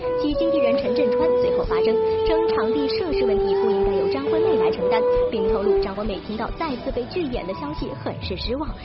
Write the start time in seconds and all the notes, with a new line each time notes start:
0.00 B4
0.31 C#5
0.84 B4
1.67 A4
3.07 G4
4.22 A4
4.77 B4
5.34 A4
5.62 G4